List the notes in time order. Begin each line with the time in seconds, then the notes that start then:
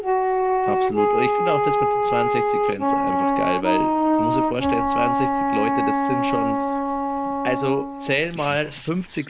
0.00 F#4
0.91 G#4
2.75 C#4
3.61 D#4
4.55 C#4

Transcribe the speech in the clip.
Absolut. Und ich finde auch das mit den 62 Fans einfach geil, weil du musst dir vorstellen, 62 Leute, das sind schon. Also zähl mal 50